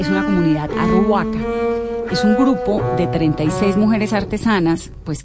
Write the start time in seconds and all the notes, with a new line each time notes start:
0.00 D4
0.71 A3
1.39 A#3
2.10 B3
2.80 B2
3.46 F#3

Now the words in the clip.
es una comunidad arhuaca. Es un grupo de 36 mujeres artesanas, pues